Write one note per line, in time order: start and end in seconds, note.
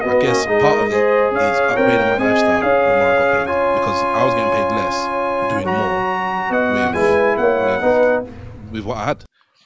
0.00 0.25 B3
0.00 0.24 B3
0.00 0.46 F#4
0.00 1.29 D#5
0.24 0.46 A#3
0.24 0.46 C#4
0.46 1.31 G#3
0.46 0.90 D#4
0.46 0.69 G#4
0.69 0.90 A#4
0.90 1.75 G#4
0.90 1.33 C5
1.31 1.74 C#4
1.31 2.20 C#5
1.31 1.76 F5
1.75 1.97 C4
1.75 2.18 A#4
1.75 2.19 G5
1.97 2.17 A#3
2.17 2.60 C4
2.17 3.47 G#4
2.17 2.63 D#5
2.17 2.61 G#5
2.61 5.63 C#4
2.61 6.50 C#5
2.61 3.46 F5
3.46 5.63 F4
3.46 5.62 G#5
5.63 6.49 F#3
5.63 6.94 F#4
5.63 6.52 A#5
6.49 6.92 B3
6.49 6.93 D#5
6.49 6.93 F#5
6.93 7.37 G#3
6.93 7.80 E4
6.93 7.38 B4
6.93 7.36 G#5
7.37 7.80 A#3
7.37 7.82 C#5
7.37 8.23 F#5
7.81 8.25 B3
7.81 8.24 D#4
7.81 8.26 B4